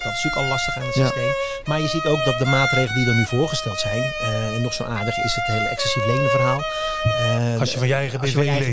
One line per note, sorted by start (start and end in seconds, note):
0.00 0.80 F5
0.80 1.62 C#5
1.66 2.44 D#5
2.44 2.85 F5
2.86 3.27 F#5
3.27 4.91 D#5
4.95 5.77 F5
5.77 6.58 C#5
6.58 7.38 D#5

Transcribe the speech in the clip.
is natuurlijk al lastig aan het Ja. systeem. Maar je ziet ook dat de maatregelen die er nu voorgesteld zijn. eh, en nog zo aardig is het hele excessief lenen verhaal. Eh, Als je van je eigen als je BV eigen.